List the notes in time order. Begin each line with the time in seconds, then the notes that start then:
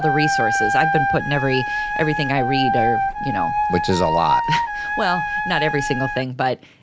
0.00 G5
1.16 G#5
2.34 G5
3.13 G#5
3.90 A#5
4.66 G#5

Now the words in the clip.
the resources. I've been putting every everything I read, or you know, which is a lot. well, not every single thing, but